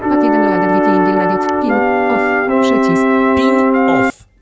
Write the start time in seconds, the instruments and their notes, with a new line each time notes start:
0.00 trombone D4, tuba D4, horn F#4, trumpet A4
1.65 tuba B3, horn G4, trumpet F5
2.46 tuba C4, trombone C4, trumpet E5
3.73 trumpet F5